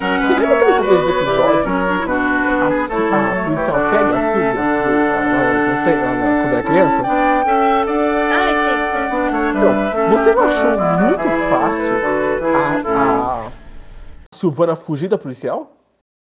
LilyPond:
<<
  \new Staff \with { instrumentName = "flute" } { \time 4/4 \tempo 4 = 145 fis''4 e''8 fis''8 d''8 cis''8 d''4 | cis''4 b'2 cis''4~ | cis''4 d''4 e''4 fis''4~ | fis''1 |
a''4 g''2 fis''4~ | fis''2. e''4~ | e''4 d''2 e''8 d''8 | cis''8 b'2~ b'8 a'4 | }
  \new Staff \with { instrumentName = "oboe" } { \time 4/4 ais'8 b'8 cis''4 b'2 | ais'4 fis'4. gis'8 a'4~ | a'8 g'8 fis'4 a'2~ | a'1~ |
a'4 d''4 e''4 d''4~ | d''2~ d''8 cis''8 b'4 | a'8 g'8 fis'4 e'8 fis'8 gis'4 | a'2 gis'4 e'4 | }
  \new Staff \with { instrumentName = "clarinet" } { \time 4/4 cis'4. fis'4. g'8 e'8 | cis'8 d'16 e'16 d'2 e'4 | a4 d'4. cis'8 d'4~ | d'1 |
e'4 d'4 a'2~ | a'2 d'2 | cis'4 d'8 cis'8 b4 e'4~ | e'4 fis'4 e'8 d'8 cis'4 | }
  \new Staff \with { instrumentName = "bassoon" } { \time 4/4 fis8 gis8 ais4 b4 e4 | fis4 b,4 b4 a8 g8 | fis8 e8 d4 a4 d4~ | d2. d'4 |
cis'4 b4 cis'4 d'4~ | d'4. cis'8 b8 a8 g4 | a4 b8 a8 gis8 fis8 e4 | a4 d4 e4 a,4 | }
>>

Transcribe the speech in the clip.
Você lembra que no começo do episódio a, a policial pega a Sylvia do, a- lá, não tem, lá na, quando era criança? Ai, tem, tem. aham. Você não achou muito fácil a, a Silvana fugir da policial?